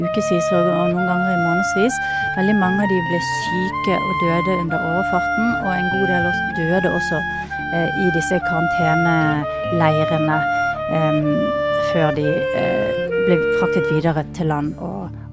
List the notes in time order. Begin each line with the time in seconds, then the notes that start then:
0.00 D#5
0.95 F5
1.87 G5
2.34 G#5
2.81 A#5
3.72 C6
4.69 F5
5.62 G5
6.51 G#5
7.49 G5
8.41 F5
9.40 D#5
10.30 F5
10.75 D#5
11.22 D5
12.20 C5
13.09 A#4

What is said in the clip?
ukevis og noen ganger i månedsvis. Veldig mange av de ble syke og døde under overfarten, og en god del døde også i disse karanteneleirene før de ble fraktet videre til land. og